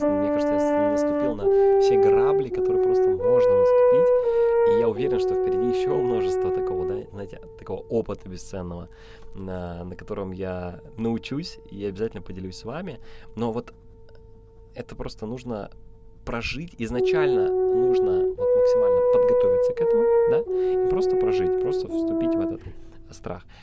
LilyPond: \new Staff \with { instrumentName = "horn" } { \time 4/4 \tempo 4 = 85 d'2 g'4. fis'8~ | fis'8 b'4. ais'4 fis'4~ | fis'2 a'2~ | a'1~ |
a'1~ | a'1 | fis'2 b'2 | ais'4 fis'2 e'4 | }